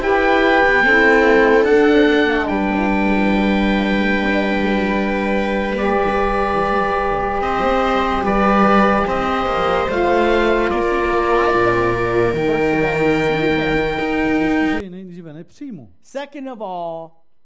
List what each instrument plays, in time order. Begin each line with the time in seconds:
0.00 cello E4, saxophone G4, viola B4, oboe G5
0.65 cello B3
0.84 cello C4, saxophone E4, viola A4
1.64 cello D4, saxophone D4, oboe F#5
2.47 cello G3, viola B4, oboe G5
5.77 saxophone G4, oboe D5
7.41 cello C4, viola C5, oboe D#5
8.22 cello G3, viola B4, oboe D5
9.06 cello C4, viola C5, oboe D#5
9.45 cello A#3
9.88 cello A3, saxophone F4, oboe F5
10.70 cello A#3, viola A#4, oboe D5
11.54 cello A#2
12.33 cello D#3, saxophone D#4, oboe G5
13.99 cello D#4